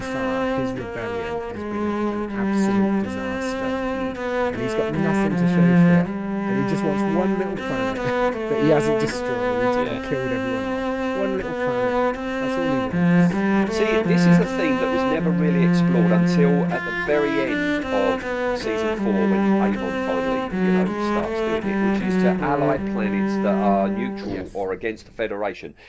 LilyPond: \new Staff \with { instrumentName = "cello" } { \time 4/4 \tempo 4 = 79 c'4 ais4 gis4 g4 | c'4. b8 a8 g8 f4 | g2 c'8 b8 a4 | b4 c'2 b4 |
c'4 f8 g8 a8 f8 c'4 | f2 f'8 e'8 d'8 c'8 | b8 a8 g4 c'4 fis8 gis8 | a8 g8 fis8 d8 g2 | }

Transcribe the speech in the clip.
far his rebellion has been a, an absolute disaster, Hmm. and he's got nothing to show for it. And he just wants one little planet that he hasn't destroyed Yeah. and killed everyone on. One little planet. That's all he wants. See, this is a theme that was never really explored until at the very end of season four when Avon finally, you know, starts doing it, which is to ally planets that are neutral Yes. or against the Federation.